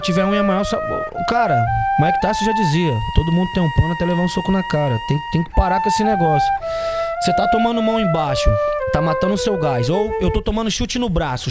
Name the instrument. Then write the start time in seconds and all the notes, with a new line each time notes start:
flute
0.00 D5
0.54 D#5
1.13 F5
1.66 G5
2.19 A5
2.72 A#5
5.52 A5
6.03 G5
6.60 E5
7.15 F5
7.70 E5
8.26 D5
8.79 C5
9.35 B4
9.91 A4